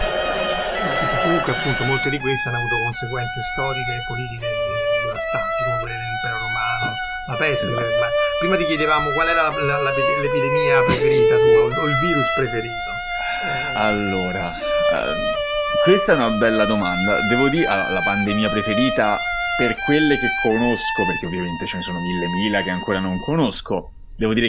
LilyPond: \new Staff \with { instrumentName = "violin" } { \time 4/4 \tempo 4 = 82 dis''4 e''4 fis''4 gis''4 | fis''2 d''4 e''4 | fis''2 d''2 | e''4 cis''4 b'4 a'4 |
e''4 f''2. | d''8 dis''8 d''4 dis''4 f''4 | g''4 dis''4 f''4 g''4 | a''4 ais''2. | }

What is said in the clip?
Ma comunque appunto molte di queste hanno avuto conseguenze storiche e politiche devastanti, come quelle dell'impero romano, la peste. Esatto. Per, ma prima ti chiedevamo qual era la, la, l'epidemia preferita tua o il virus preferito. Eh... Allora, eh, questa è una bella domanda. Devo dire, allora, la pandemia preferita per quelle che conosco, perché ovviamente ce ne sono mille mila che ancora non conosco, devo dire